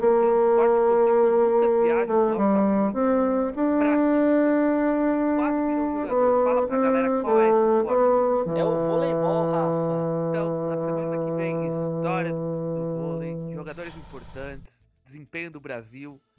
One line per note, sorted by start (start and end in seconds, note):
0.00 2.07 A#3
2.07 2.36 A3
2.36 2.93 G3
2.93 3.52 C4
3.55 6.08 D4
6.08 6.67 B3
6.69 7.25 C4
7.25 7.84 A3
7.86 8.45 B3
8.45 13.65 E3